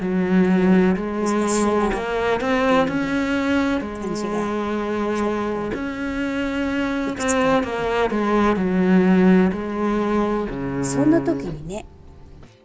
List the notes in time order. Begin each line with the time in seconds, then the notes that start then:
0.00 F#3
0.96 G#3
1.92 A#3
2.40 C4
2.87 C#4
3.81 G#3
5.74 C#4
7.17 C4
7.63 A#3
8.10 G#3
8.56 F#3
9.52 G#3
10.49 C#3